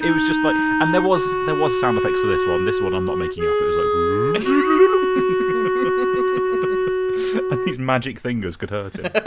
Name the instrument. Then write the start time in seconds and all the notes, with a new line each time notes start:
clarinet
0.00 D#4
1.11 F#4
3.36 G#4
4.41 F#4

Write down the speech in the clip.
It was just like, and there was there was sound effects for this one. This one I'm not making up. It was like, and these magic fingers could hurt him.